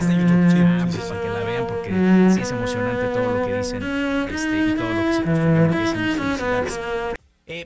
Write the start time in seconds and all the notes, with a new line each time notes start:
0.00 F3
0.96 A#3
1.89 F#3
2.39 B3
3.81 C#4
4.30 D#4
4.76 E4
5.24 E3
5.72 E4
5.95 D#4
6.17 C#4
6.39 B3
6.68 A#3